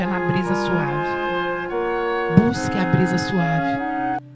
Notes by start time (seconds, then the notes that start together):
0.00 F3 F4 G#4 G#5
0.42 G3 A#4
0.86 G#3 C5
1.28 F3
1.68 A#3 C#5 F#5
2.50 C4 D#4 G#4
3.33 C#4 F5
3.75 D#4 F#5